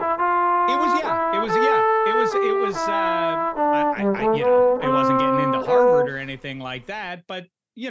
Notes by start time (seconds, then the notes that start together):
0.00 E4
0.18 F4
1.05 E4
1.48 A4
2.31 G4
2.74 E4
3.55 D4
3.97 G3
4.19 A3
4.38 B3
4.81 C4
5.66 B3